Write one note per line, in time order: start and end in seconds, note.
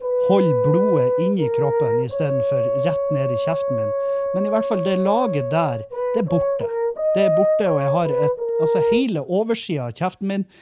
0.00 1.38 B4
1.38 2.08 A#4
2.10 5.90 C#5
5.90 6.25 B4
6.27 6.59 C#5
6.59 6.95 A#4
6.96 7.65 D#5
7.65 8.00 C#5
8.02 8.37 B4
8.38 9.04 A#4